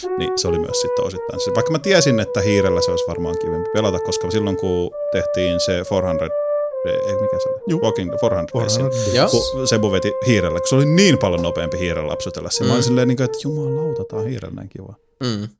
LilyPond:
\new Staff \with { instrumentName = "horn" } { \time 4/4 \tempo 4 = 134 fis'4 gis'8 b'4 ais'8 b'4 | cis''4 b'2 a'4~ | a'2. d''4~ | d''4 cis''4 d''4 c''4~ |
c''4 ais'4 d''4 c''4~ | c''1~ | c''1 | ais'4. a'8 ais'4. a'8 | }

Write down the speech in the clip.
Niin se oli myös sitten osittain. Siis Vaikka mä tiesin, että hiirellä se olisi varmaan kivempi pelata, koska silloin kun tehtiin se 400, ei mikä se oli? Juu. Walking 400, 400 400 Joo. kun Sebu veti hiirellä, kun se oli niin paljon nopeampi hiirellä lapsutella. Mm. Mä olin Mm. silleen, niin kuin, että jumalauta, tää on hiirellä näin kiva. Mm.